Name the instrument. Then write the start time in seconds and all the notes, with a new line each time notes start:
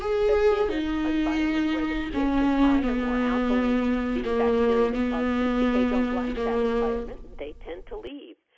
viola
0.00 G#4
0.68 D#4
2.13 C#4
2.82 B3
4.24 A#3
4.94 B3
6.36 A#3